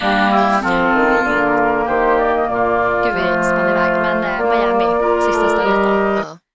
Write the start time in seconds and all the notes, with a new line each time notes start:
0.00 G3 A#3 D4 G4
0.30 E4
0.60 F3 C4 F4 A4
0.93 D#3
1.23 D3 A#3 A#4
1.84 D#3 G4 C5
2.18 D5
2.34 D#5
2.49 A#2 F4 D5
3.12 F3 A3 C5
4.37 A#3 D5
4.99 F4 A#4
5.32 A3
5.61 G3 G4 D#5